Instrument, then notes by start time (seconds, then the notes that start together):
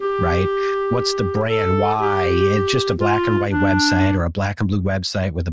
clarinet
0.00 G4
1.47 A4
1.99 G4
2.97 F4
3.48 D4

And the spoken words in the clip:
Right? What's the brand? Why? It's just a black and white website or a black and blue website with a